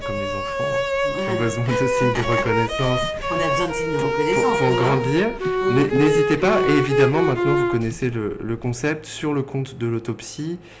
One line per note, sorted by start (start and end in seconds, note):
0.00 1.67 C#5
1.67 2.17 B4
2.22 2.45 C#5
2.45 2.68 A#4
2.68 3.17 D#5
3.21 3.67 C#5
3.67 5.39 A#4
5.39 5.88 F#4
5.89 6.38 G#4
6.41 6.88 F#4
6.88 7.13 G#4
7.14 7.35 F#4
7.35 7.84 F4